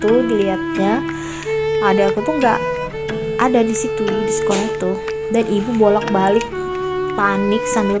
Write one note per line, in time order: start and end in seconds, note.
0.00 1.44 E4
1.44 2.16 A4
2.18 2.90 B4
2.91 5.80 A4
5.80 6.51 A#4
6.51 7.23 F#4
7.23 7.95 B4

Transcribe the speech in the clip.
itu dilihatnya ada aku tuh nggak ada di situ di sekolah itu. Dan ibu bolak balik panik sambil